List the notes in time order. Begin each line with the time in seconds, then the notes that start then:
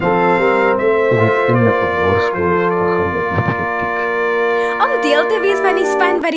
0.00 F3 C4 A4 F5
0.37 G3 A#4
0.77 A3 C5 E5
1.19 F4
1.54 A#3 D5
1.97 A#4
2.32 F3 A4 C5
2.70 D5
3.11 A#3 A#4
5.44 E4 G4
5.81 D4